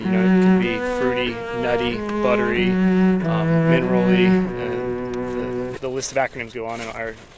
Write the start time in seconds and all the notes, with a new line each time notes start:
0.03 F#3
0.63 B3
1.28 A#3
1.91 G#3
2.56 F#3
3.22 E3
3.82 F#3
4.45 B2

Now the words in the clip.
You know it could be fruity nutty buttery um, minerally uh, the, the list of acronyms go on and our